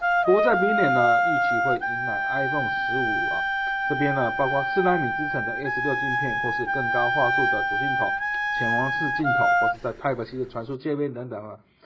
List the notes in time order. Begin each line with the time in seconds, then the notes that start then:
0.00 F5
0.23 D#5
0.49 F5
1.79 G5
5.63 G#5
6.65 G5
8.19 G#5
9.22 F5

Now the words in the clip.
不过在明年呢，预期会迎来 iPhone 十五啊，这边呢，包括四纳米制程的 S 六镜片，或是更高画素的主镜头、潜望式镜头，或是在 Type C 的传输界面等等啊。